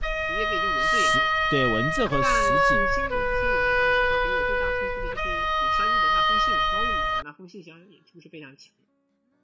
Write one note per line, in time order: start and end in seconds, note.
0.02 2.09 D#5
2.09 3.09 C#5
3.09 5.15 B4
5.15 7.22 D#5